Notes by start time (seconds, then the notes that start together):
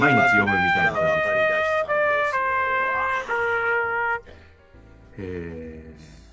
0.00 F5
0.46 G5
0.93 D#5
1.87 D5
2.32 C5
3.29 A#4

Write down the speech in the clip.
毎日読むみたいな感じ分かり出したんですよ。わーへえ。